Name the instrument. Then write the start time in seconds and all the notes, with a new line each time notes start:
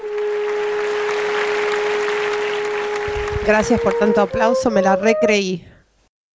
horn
0.00 G#4
3.57 A#4
4.30 C5
4.67 C#5
5.00 D#5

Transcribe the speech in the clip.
Gracias por tanto aplauso, me la recreí.